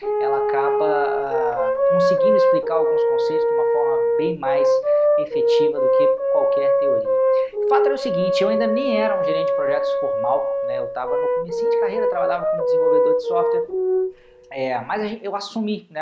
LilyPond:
\new Staff \with { instrumentName = "horn" } { \time 4/4 \tempo 4 = 136 gis'2. ais'8 c''8 | cis''4 c''4 ais'2~ | ais'2 c''4 d''4 | ais'4 c''4 cis''2 |
c''4 gis'4 cis''2~ | cis''1~ | cis''4 b'4 ais'4 b'8 cis''8 | dis''8 b'4. ais'4 fis'4 | }